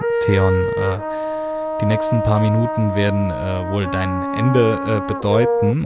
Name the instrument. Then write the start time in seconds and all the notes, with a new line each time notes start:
trombone
0.00 A#4
0.96 D#4
3.81 C#4
5.26 A#3